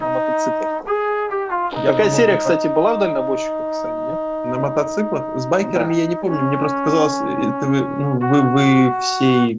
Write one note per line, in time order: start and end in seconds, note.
0.00 0.83 D#4
0.86 1.29 G#4
1.29 1.50 G4
1.50 1.72 F4
1.74 6.26 D#4
6.26 8.20 C#4
8.20 9.49 F#4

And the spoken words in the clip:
на мотоциклах. Я Такая думал, серия, кстати, была в дальнобойщиках, Саня, нет? На мотоциклах? С байкерами да. я не помню. Мне просто казалось, это вы, ну, вы, вы всей